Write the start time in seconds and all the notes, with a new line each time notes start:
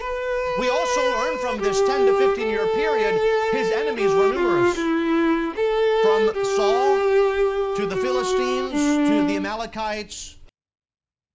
0.00 B4
1.59 G4
2.39 A4
3.98 G4
4.35 F4
4.75 E4
5.56 A4
6.33 G4
7.93 F#4
8.70 D4